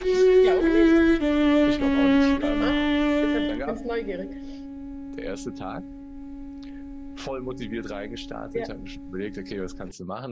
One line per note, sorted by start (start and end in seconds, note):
0.01 0.60 F#4
0.60 1.20 E4
1.20 1.79 D4
1.79 2.39 C#4
2.41 3.58 D4
3.58 9.88 C#4